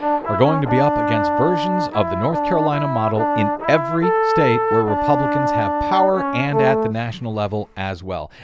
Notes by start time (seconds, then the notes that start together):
0.00 D4
0.25 E4
0.43 C#4
0.67 D4
1.91 E4
2.32 D4
2.72 E4
3.17 D4
3.60 E4
4.01 A4
4.87 D4
6.13 C#4
6.50 A3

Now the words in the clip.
are going to be up against versions of the North Carolina model in every state where Republicans have power and at the national level as well.